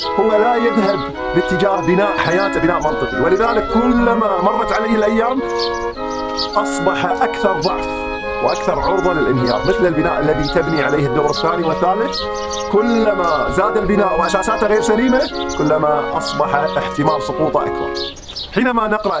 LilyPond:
<<
  \new Staff \with { instrumentName = "oboe" } { \time 4/4 \tempo 4 = 106 e''2 fis''4 gis''4~ | gis''4 fis''4 e''4 dis''4~ | dis''4. cis''4 dis''4 f''8~ | f''8 fis''4 gis''2 f''8~ |
f''8 fis''4 gis''8 fis''8 f''4 fis''8 | f''8 dis''2 f''4.~ | f''8 gis''4. fis''4 f''4 | fis''8 f''8 dis''2 cis''4 | }
  \new Staff \with { instrumentName = "saxophone" } { \time 4/4 b'4 cis''4 b'2 | e''4 cis''8 dis''4 cis''4 c''8~ | c''4. ais'4 gis'4.~ | gis'8 ais'4 gis'4 c''4 cis''8~ |
cis''4. dis''4 cis''4.~ | cis''4. c''4 cis''4.~ | cis''4. c''8 ais'4 gis'4 | cis''2 c''4 gis'4 | }
  \new Staff \with { instrumentName = "saxophone" } { \time 4/4 gis'2 fis'4 e'4~ | e'4. dis'8 gis'8 g'16 gis'16 ais'8 gis'8~ | gis'4. f'4 dis'4 cis'8~ | cis'4. dis'4 gis'4.~ |
gis'8 ais'4 gis'2 fis'8 | gis'8 ais'4 gis'2~ gis'8 | fis'8 f'8 dis'4 cis'8 dis'8 f'8 dis'8 | cis'4 ais'4 gis'8 fis'8 f'4 | }
  \new Staff \with { instrumentName = "bassoon" } { \time 4/4 e'8 dis'8 cis'4 dis'4 e'8 dis'8 | cis'4 ais8 c'8 cis'8 ais8 g8 gis8~ | gis4. ais4 c'4 cis'8~ | cis'8 ais4 c'4 gis4 cis'8~ |
cis'8 c'8 ais8 c'4 cis'8 c'8 ais8 | gis8 fis4 gis4 cis'4 cis8 | dis8 f8 fis8 gis8 ais8 c'8 cis'8 c'8 | ais8 gis8 fis4 gis4 cis4 | }
>>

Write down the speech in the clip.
هو لا يذهب باتجاه بناء حياته بناء منطقي. ولذلك كلما مرت عليه الأيام أصبح أكثر ضعف. وأكثر عرضة للانهيار، مثل البناء الذي تبني عليه الدور الثاني والثالث، كلما زاد البناء وأساساته غير سليمة، كلما أصبح احتمال سقوطه أكبر. حينما نقرأ